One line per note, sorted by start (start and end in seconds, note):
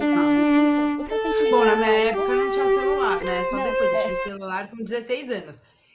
0.00 1.07 D4
1.10 2.13 A4
2.13 3.20 G4
3.22 4.29 C5